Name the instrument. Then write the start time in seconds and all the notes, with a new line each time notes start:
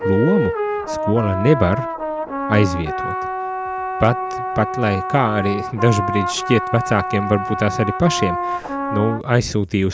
trombone
0.00 A#4
0.55 G#4
0.86 D#4
1.14 E4
1.98 D#4
2.28 C#4
2.85 F#4
5.77 F4
6.36 F#4
8.04 F4
8.67 C#4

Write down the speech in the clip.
lomu skola nevar aizvietot. Pat, pat lai kā arī dažbrīd šķiet vecākiem, varbūt tās arī pašiem, nu, aizsūtīju